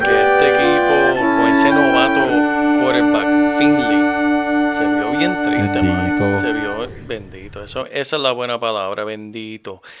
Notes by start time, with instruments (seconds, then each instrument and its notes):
0.00 double bass B3, saxophone G4, clarinet D5, trumpet G5
0.58 saxophone F4
1.14 double bass C#4, saxophone E4, clarinet A4, trumpet A5
1.70 trumpet G5
2.28 saxophone D4, double bass D4, trumpet F#5